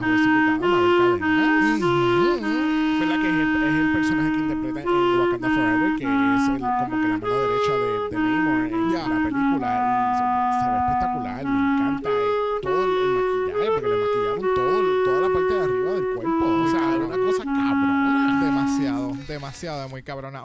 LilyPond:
\new Staff \with { instrumentName = "clarinet" } { \time 4/4 \tempo 4 = 100 dis'4 f'4 dis'4 f'4 | dis'1 | f'4 dis'4 cis'4 b8 dis'8 | gis'4. dis'4 e'8 dis'8 cis'8 |
b2. cis'4 | gis'4 fis'4. gis'16 a'16 gis'4 | fis'2. e'4~ | e'8 fis'8 cis'2. | }